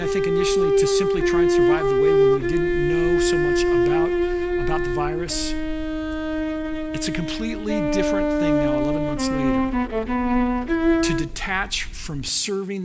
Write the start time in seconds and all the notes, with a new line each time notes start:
0.00 G4
1.19 F4
1.78 G4
2.41 F4
5.29 D#4
7.66 D4
9.17 C4
9.72 B3
9.91 A3
10.06 B3
10.68 E4